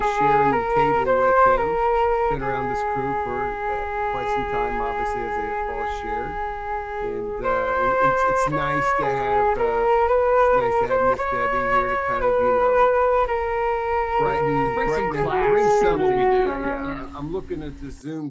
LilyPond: \new Staff \with { instrumentName = "flute" } { \time 4/4 \tempo 4 = 113 gis'4 ais'4 c''4 ais'4~ | ais'8 gis'2.~ gis'8~ | gis'1~ | gis'2 c''2 |
cis''4 gis'4 ais'4 b'4 | ais'8 c''8 cis''2 b'4~ | b'4 ais'2.~ | ais'8 gis'16 fis'16 gis'4 fis'4 cis'4 | }